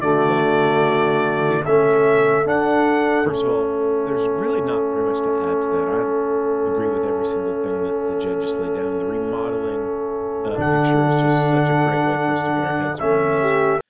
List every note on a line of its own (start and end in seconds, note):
0.00 1.62 D3
0.00 1.64 A3
0.00 1.64 F#4
0.00 1.62 D5
1.65 2.46 A3
1.65 2.44 C#4
1.65 13.40 A4
1.65 2.46 E5
2.44 3.25 D4
2.44 3.28 F#5
3.25 10.55 A3
3.25 10.54 C#4
3.25 10.57 E5
10.54 13.00 D3
10.54 12.97 D4
10.54 12.99 F#5
12.98 13.81 A3
12.98 13.79 C#4
12.98 13.80 E5
13.40 13.81 G4